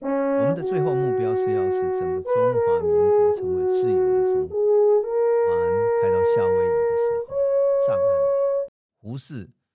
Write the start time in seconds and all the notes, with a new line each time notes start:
0.02 C#4
0.59 F#4
2.25 B4
2.53 A#4
2.80 G#4
3.36 F#4
4.50 G#4
5.03 A#4
7.28 C#5